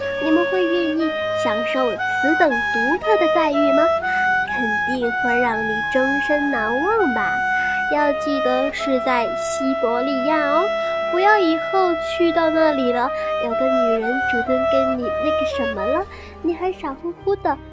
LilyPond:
\new Staff \with { instrumentName = "clarinet" } { \time 4/4 \tempo 4 = 120 cis''2 dis''2 | fis''4 gis''4 dis''4 e''4 | fis''4 gis''4 fis''4 gis''4~ | gis''2 fis''2 |
dis''4. e''2~ e''8~ | e''1~ | e''2 dis''4 e''4 | fis''4 e''4 dis''4 cis''8 dis''8 | }